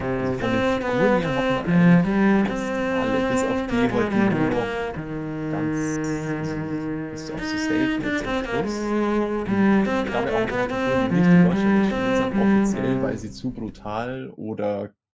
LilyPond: \new Staff \with { instrumentName = "cello" } { \time 4/4 \tempo 4 = 146 c4 c'4 b4 c'4 | f4 g4 c'2~ | c'4 ais8 gis8 g8 dis8 ais4 | dis1~ |
dis2 dis'4. d'8 | c'8 ais8 gis2 g4 | c'8 ais8 a8 b8 c'4 f4 | g4 c'4 g4 c4 | }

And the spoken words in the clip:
Also von den Figuren hier hatten wir eigentlich fast alle, bis auf die heute, die nur noch ganz, also bis auf so seltene zum Schluss. Mhm. Es gab ja auch ein paar Figuren, die nicht in Deutschland erschienen sind, offiziell, weil sie zu brutal oder